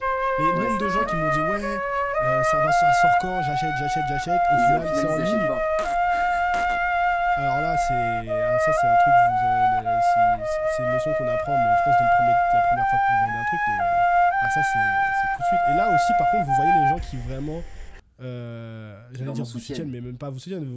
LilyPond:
\new Staff \with { instrumentName = "flute" } { \time 4/4 \tempo 4 = 113 c''4. cis''8 dis''4 cis''4 | dis''4 f''4 fis''2 | f''4 dis''2 f''4~ | f''2.~ f''8 dis''8~ |
dis''8 f''4 fis''4 f''4 dis''8~ | dis''4. f''2~ f''8 | g''4 gis''4 f''4 g''4~ | g''4 f''2 g''4 | }